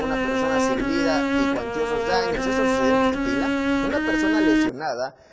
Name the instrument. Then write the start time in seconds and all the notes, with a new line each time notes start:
cello
0.00 C4
0.80 C#4
1.56 A#3
2.37 C4
3.13 C#4
3.93 D#4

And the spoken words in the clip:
una persona sin vida y cuantiosos daños. Eso sucedió en Pila una persona lesionada,